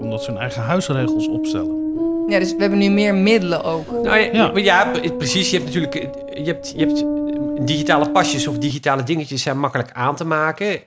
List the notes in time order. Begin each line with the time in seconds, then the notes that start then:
0.00 C#4
0.97 D#4
1.95 E4
2.89 C#4
3.88 A#3
4.83 B3
5.77 C#4
6.77 D4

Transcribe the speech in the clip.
Omdat ze hun eigen huisregels opstellen. ja, dus we hebben nu meer middelen ook. Nou ja, precies. Je hebt natuurlijk je hebt, je hebt digitale pasjes of digitale dingetjes zijn makkelijk aan te maken.